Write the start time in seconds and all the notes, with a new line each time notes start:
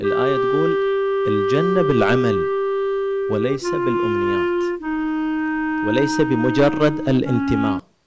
0.00 G4
3.61 F4
4.78 D#4
7.21 C#4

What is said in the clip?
الآية تقول الجنة بالعمل وليس بالأمنيات وليس بمجرد الانتماء